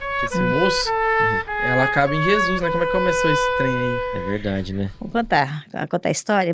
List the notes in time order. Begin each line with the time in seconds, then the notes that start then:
0.00 C#5
0.30 B4
0.85 A4
1.46 G#4
2.05 C#5
2.61 B4